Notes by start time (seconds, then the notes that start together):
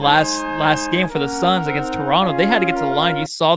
0.00 G#3 D#4 C5 G#5
1.09 A#3 C#4 A#4 F#5
1.64 C4 D#4
2.18 C#4 F4 G#4 F5
2.74 A#4